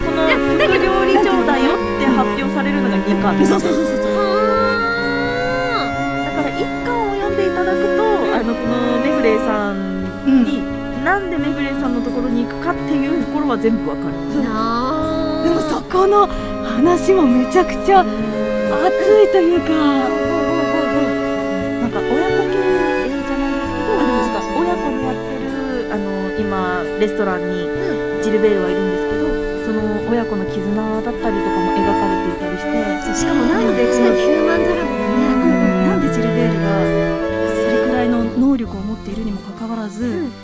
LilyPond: <<
  \new Staff \with { instrumentName = "violin" } { \time 4/4 \tempo 4 = 50 cis''2. c''4 | f''2 cis''4 dis''4 | e''1~ | e''4~ e''16 dis''2~ dis''8.~ |
dis''16 e''2 fis''8 gis''8 a''8.~ | a''4~ a''16 fis''2~ fis''8.~ | fis''2 a''4 fis''4 | d''4 e''4. d''8 cis''4 | }
  \new Staff \with { instrumentName = "violin" } { \time 4/4 gis'4 ais'2 gis'4~ | gis'1~ | gis'1~ | gis'2.~ gis'16 c''8.~ |
c''16 cis''2 a'8 b'8 cis''8.~ | cis''4~ cis''16 a'2~ a'8.~ | a'1 | b'2 a'8 gis'8 a'4 | }
  \new Staff \with { instrumentName = "viola" } { \time 4/4 f'2 dis'2 | cis'2 f'4 dis'4 | cis'1~ | cis'4~ cis'16 c'2 gis'8.~ |
gis'2~ gis'16 fis'4 e'8.~ | e'4~ e'16 d'2~ d'8.~ | d'2 e'4 d'8 e'8 | fis'4 b4 e'2 | }
  \new Staff \with { instrumentName = "cello" } { \time 4/4 cis'8 c'8 ais8 gis8 g4 gis4 | cis2 cis'4 c'4 | cis'2 cis2~ | cis4~ cis16 gis2~ gis8.~ |
gis16 cis'2 d'4 cis'8 b16~ | b16 a4 d'2~ d'8.~ | d'2 cis'4 d'8 cis'8 | b8 a8 gis8 fis8 e4 a4 | }
>>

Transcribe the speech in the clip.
この副料理長だよって発表されるのが二巻。です。そうそうそうそうそう。はだから一巻を読んでいただくと、うん。あのこのめぐれいさんに、なんでめぐれいさんのところに行くかっていうところは全部わかる。そう。あ。でもそこの話もめちゃくちゃ熱いというか、なんか親子経営じゃないですけど、あでもなんか親子でやってるあの今レストランにうん。ジルベールはいるんですけど、その親子の絆だったりとかも描かれていたりして、そうしかもなんでこのヒューマンドラマだね。うんうんうん。なんでジルベールがそれくらいの能力を持っているにもかかわらず、うん。